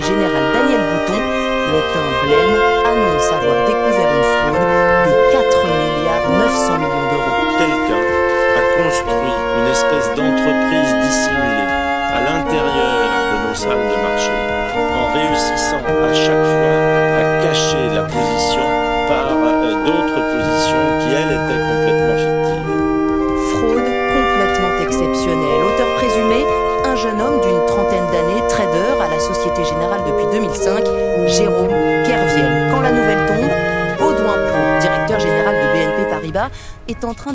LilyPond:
<<
  \new Staff \with { instrumentName = "violin" } { \time 4/4 \tempo 4 = 53 dis''2 f''8 dis''8 d''4 | c''4 d''4 f''4 c''4 | cis''4 dis''4 f''4 fis''4 | f''2 dis''2 |
f''4 g''2.~ | g''4 f''4 dis''2 | d''2. dis''4 | f''4 dis''4 cis''4 c''4 | }
  \new Staff \with { instrumentName = "oboe" } { \time 4/4 ais'4 c''2~ c''8 ais'8 | a'8 c''4 ais'16 a'16 ais'4 a'4 | ais'4 gis'2 ais'4 | b'4 ais'8 gis'8 g'2 |
ais'1~ | ais'8 c''8 d''4 c''2 | ais'1 | gis'4 g'8 gis'8 ais'8 g'8 gis'4 | }
  \new Staff \with { instrumentName = "trombone" } { \time 4/4 g'2 f'2~ | f'1~ | f'4 dis'4 cis'2 | dis'4 d'4 ais2 |
d'4 dis'8 d'16 dis'4~ dis'16 ais4 | g'2. f'4~ | f'2. ais4~ | ais2 dis'2 | }
  \new Staff \with { instrumentName = "tuba" } { \time 4/4 dis'8 d'8 c'8 ais8 a4 ais4 | f8 a8 ais8 c'8 cis'8 dis'8 f'4 | ais4 c'4 cis'4 ais4 | gis4 ais4 dis2 |
ais4 dis'4 dis2 | dis'4 b4 c'8 ais8 a4 | ais2~ ais8 gis8 g8 f8 | dis8 d8 dis8 f8 g8 dis8 gis4 | }
>>